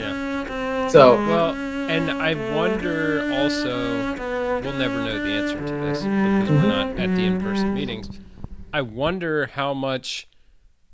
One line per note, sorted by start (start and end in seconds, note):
0.00 0.46 C#4
0.48 0.94 C4
0.95 1.40 G#3
1.40 2.32 C#4
2.33 2.79 A3
2.80 3.70 D4
3.70 4.17 C#4
4.17 4.63 B3
4.65 5.11 C#4
5.11 5.57 D4
5.59 6.01 D3
6.01 6.46 G3
6.46 6.92 C4
6.97 7.40 F#3
7.40 7.86 G3